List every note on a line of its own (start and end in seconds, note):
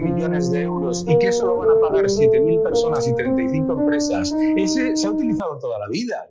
0.00 1.05 F3
1.06 1.60 A#3
1.61 1.88 A3
1.90 2.15 G3
2.15 2.69 A3
2.71 3.24 A#3
3.24 3.77 C4
3.77 4.30 D4
4.30 5.39 D#4